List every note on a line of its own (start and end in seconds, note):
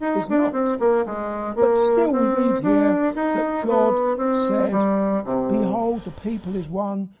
0.00 0.26 D#4
0.29 0.52 D4
0.52 0.78 C4
0.79 1.05 A#3
1.05 1.55 G#3
1.55 2.07 A#3
2.12 2.62 C4
2.62 3.14 D4
3.14 3.67 D#4
3.67 4.17 B3
4.17 4.69 C4
4.71 5.24 G3
5.24 5.77 C3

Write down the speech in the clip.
is not. But still we read here that God said, behold, the people is one.